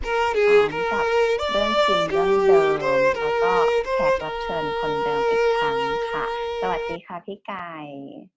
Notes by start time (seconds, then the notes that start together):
0.03 A#4
0.34 G#4
0.70 A#4
1.38 D5
2.10 G4
2.80 C5
3.14 A#4
3.84 C5
4.19 A#4